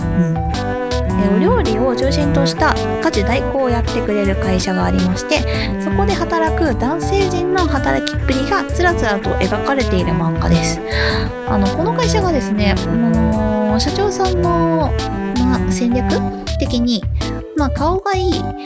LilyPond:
\new Staff \with { instrumentName = "cello" } { \time 4/4 \tempo 4 = 117 e4 b4 fis4 b,4 | e4 a4 b4 a8 b8 | cis'8 a8 d'8 cis'8 b8 a8 g4 | a4 d2 d'4 |
cis'4 a4 b8 a8 gis8 fis8 | e4 a4 b4 e4 | g8 fis8 e4 b4 b,4 | e4 a8 g8 fis4 g4 | }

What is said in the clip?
うん。えーお料理を中心とした家事代行をやってくれる会社がありまして、そこで働く男性陣の働きっぷりがつらつらと描かれている漫画です。あの、この会社がですね、あのー社長さんの、まあ、戦略的に、まあ、顔がいい